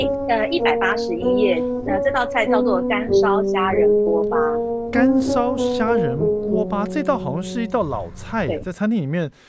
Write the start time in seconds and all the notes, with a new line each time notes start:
0.00 C#4
0.59 A#3
1.21 B3
1.86 C#4
2.46 B3
3.08 G3
3.71 G#3
4.31 A#3
4.93 C4
5.27 C#4
5.57 B3
5.86 A#3
6.19 G#3
6.50 F#3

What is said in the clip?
呃一百八十一页，呃这道菜叫做干烧虾仁锅巴。干烧虾仁锅巴这道好像是一道老菜耶，在餐厅里面，